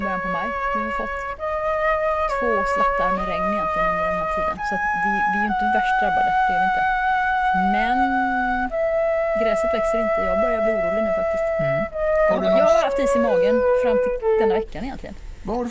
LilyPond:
\new Staff \with { instrumentName = "flute" } { \time 4/4 \tempo 4 = 131 cis''2. dis''4~ | dis''4 cis''2 dis''4~ | dis''2 gis''2 | fis''1~ |
fis''2. e''4~ | e''1~ | e''2 dis''4 e''4 | cis''4 b'2 a'4 | }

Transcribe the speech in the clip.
början på maj. Vi har fått två slattar med regn egentligen under den här tiden. Så det, vi är ju inte värst drabbade, det är vi inte. Men gräset växer inte. Jag börjar bli orolig nu faktiskt. Mm. Jag, Har någon... jag har haft is i magen fram till denna veckan egentligen. Vad har du